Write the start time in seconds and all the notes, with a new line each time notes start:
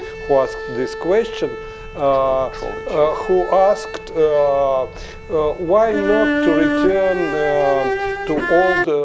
0.00 A4
5.92 D4
6.89 G4
8.40 F4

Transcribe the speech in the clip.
who asked this question. Uh, uh, who asked uh, uh, why not to return to old